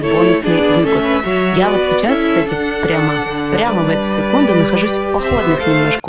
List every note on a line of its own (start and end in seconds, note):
0.00 0.41 A3
0.00 0.42 E4
0.00 0.41 A4
0.00 0.43 C#5
0.42 0.83 B3
0.42 0.81 D4
0.42 0.82 G#4
0.42 0.85 D5
0.81 1.23 A3
0.81 1.22 C#4
0.81 1.02 A4
0.81 1.65 E5
1.02 1.23 B4
1.22 1.64 F#3
1.22 2.04 F#4
1.22 1.61 C#5
1.61 2.05 B3
1.61 2.02 B4
1.61 2.06 D5
2.04 2.47 C#4
2.04 2.45 E4
2.04 3.63 A4
2.04 2.47 E5
2.45 4.37 D4
2.45 3.25 D4
2.45 3.66 F#5
3.25 3.66 D3
3.63 5.18 G3
3.63 5.15 B4
3.63 5.18 D5
4.41 5.59 G4
5.18 5.38 C4
5.18 6.00 C5
5.18 5.59 E5
5.38 5.59 B3
5.59 6.00 A3
5.59 6.00 A4
5.59 5.99 F5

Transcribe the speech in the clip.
бонусный выпуск. Я вот сейчас, кстати, прямо прямо в эту секунду нахожусь в походных немножко